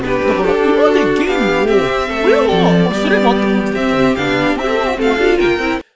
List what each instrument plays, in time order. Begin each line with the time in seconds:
0.00 cello B3, viola D4, violin G4 B4
0.22 cello C4
0.42 cello D4, violin A4
0.85 violin F#4
1.27 cello B3, violin G4 F5
1.66 viola C4, cello C4, violin E5
2.08 cello A3, violin A4
2.48 cello F3, violin D5
2.91 cello G3, viola B3, violin G4
3.73 cello C4, viola C4, violin E5
4.15 cello B3, viola D4, violin F5
4.56 cello C4, viola C4, violin E5
4.97 cello A3, violin A4 F5
5.17 cello D4, viola F4
5.38 cello A#3, violin A#4 G5
5.58 cello C4, viola E4